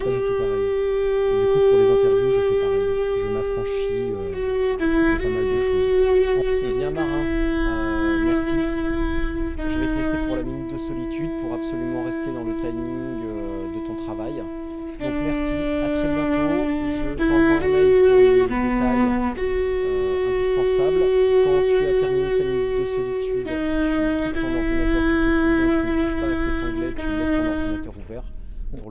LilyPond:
\new Staff \with { instrumentName = "viola" } { \time 4/4 \tempo 4 = 69 g'1~ | g'4 fis'8 e'8 fis'2 | e'2. dis'4 | e'1~ |
e'4~ e'16 d'2~ d'8 e'16~ | e'16 fis'4 b4 fis'4.~ fis'16~ | fis'2. dis'4 | e'2. dis'4 | }